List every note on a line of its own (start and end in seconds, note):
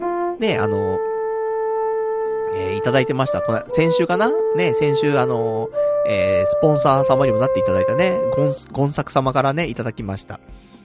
0.00 0.39 F4
0.43 3.24 A4
3.24 3.65 D5
3.68 4.09 B4
4.10 5.72 A4
5.72 6.93 D5
6.93 8.57 C5